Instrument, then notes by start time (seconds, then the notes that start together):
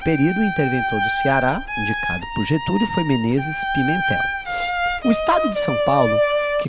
violin
0.00 G5
1.67 G#5
2.21 A#5
3.36 G5
4.45 F5
5.02 D#5
5.54 D5